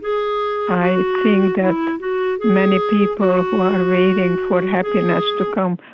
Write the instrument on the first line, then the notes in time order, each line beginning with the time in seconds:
clarinet
0.00 G#4
0.79 F#4
1.59 E4
1.99 F#4
2.37 G#4
3.18 F#4
4.80 G#4